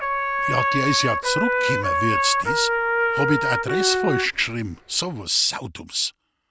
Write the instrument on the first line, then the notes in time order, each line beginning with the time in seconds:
trumpet
0.00 C#5
1.23 B4
1.83 C#5
2.45 A#4
3.67 F#4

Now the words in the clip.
Ja, der ist ja zurückgekommen, wird's das? Hab ich die Adresse falsch geschrieben, so was Saudums.